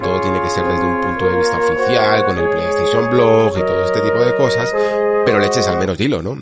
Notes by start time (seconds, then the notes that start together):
0.00 C#4 F4 G#4 C#5
0.62 C4
1.16 A#3 A#4
1.75 F#4 C5
2.35 G#3 G#4 C#5
3.55 F#3 A#4 D#5
4.71 G#3 G#4 C5
5.27 F#4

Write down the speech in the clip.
todo tiene que ser desde un punto de vista oficial, con el PlayStation Blog y todo este tipo de cosas, pero le eches al menos dilo, ¿no?